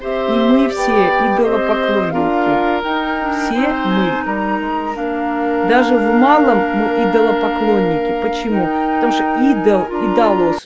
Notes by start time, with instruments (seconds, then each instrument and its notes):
0.00 bassoon C4, clarinet G4, oboe C5, flute E5
0.69 oboe D5
0.75 bassoon B3, flute G5
1.43 bassoon C4, oboe C5, flute D#5
2.10 bassoon D4, clarinet F4, oboe A#4, flute F5
2.83 clarinet D#4, bassoon D#4, flute G5
3.21 clarinet D4
3.53 bassoon C4, clarinet D#4, oboe C5
3.89 flute G#5
4.25 bassoon G3, oboe A#4, flute A#5
4.60 bassoon G#3
4.93 bassoon A#3, clarinet D4, flute F5
8.48 bassoon D#4, clarinet D#4, flute G5
9.53 flute G#5
9.87 bassoon D4, clarinet F4, flute A#5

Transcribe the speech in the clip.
и мы все идолопоклонники. Все мы. Даже в малом мы идолопоклонники. Почему? Потому что идол, идолос,